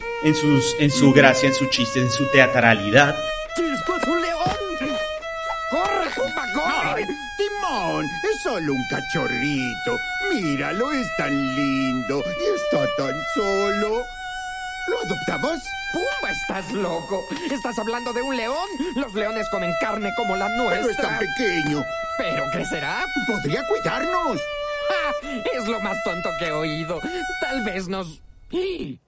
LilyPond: \new Staff \with { instrumentName = "violin" } { \time 4/4 \tempo 4 = 69 ais'4 c''4 cis''4 dis''4 | e''4 dis''4 e''4 fis''4 | gis''2 g''4 fis''4 | e''2 d''4 e''4 |
fis''2 g''4 ais''4~ | ais''2 e''4 f''4 | g''4 e''4 fis''4 e''4 | d''4 e''2 fis''4 | }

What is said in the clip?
en, sus, en su gracia, en su chiste, en su teatralidad. ¡Chispas, un león! ¡Corre, Pumba, corre! Timón, es solo un cachorrito. Míralo, es tan lindo y está tan solo. ¿Lo adoptamos? ¡Pumba, estás loco! ¿Estás hablando de un león? Los leones comen carne como la nuestra. Pero es tan pequeño. ¿Pero crecerá? Podría cuidarnos. ¡Ja! Es lo más tonto que he oído. Tal vez nos... ¡Y!